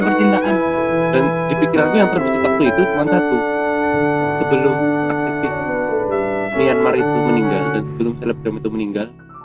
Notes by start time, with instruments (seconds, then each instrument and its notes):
0.00 tuba D#4, trombone F#4, horn B4, trumpet F#5
0.41 tuba E4, trombone E4, trumpet G#5
0.88 tuba E3
1.74 tuba B3, trombone D#4, trumpet F#5
1.95 horn A4
2.17 tuba C4, trombone E4, horn G4, trumpet E5
2.63 tuba C#4, horn A4, trumpet G5
3.04 trombone D4, tuba D4, trumpet F#5
3.93 tuba D3
4.77 tuba D4
5.46 tuba C#4
5.66 tuba B3, horn B4
5.88 tuba A3
6.08 tuba G3, trumpet E5
6.51 tuba A3, trombone C#4, horn A4
6.97 tuba D3, trombone D4, trumpet F#5
7.40 trombone C#4